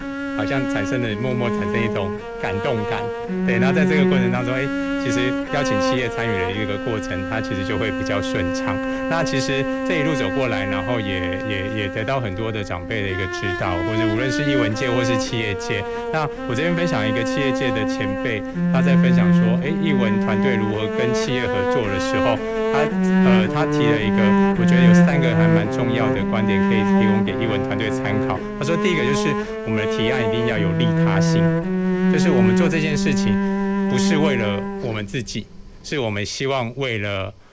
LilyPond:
\new Staff \with { instrumentName = "cello" } { \time 4/4 \tempo 4 = 55 cis'4 gis4 ais4 fis4 | cis'4 c'8 ais8 c'2~ | c'1 | f'8 e'8 d'8 c'8 ais4 c'4~ |
c'4 f4 g4 a8 b8 | c'8 a8 fis8 d8 g8 f8 e8 c8 | g4 c4 gis4 a4 | e4 fis4 g2 | }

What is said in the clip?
好像产生了默默产生一种。感动感，对，然后在这个过程当中，诶，其实邀请企业参与的一个过程，它其实就会比较顺畅。那其实这一路走过来，然后也也也得到很多的长辈的一个指导，或者无论是艺文界或是企业界。那我这边分享一个企业界的前辈，他在分享说，诶，艺文团队如何跟企业合作的时候，他呃他提了一个，我觉得有三个还蛮重要的观点可以提供给艺文团队参考。他说，第一个就是我们的提案一定要有利他性。就是我们做这件事情，不是为了我们自己，是我们希望为了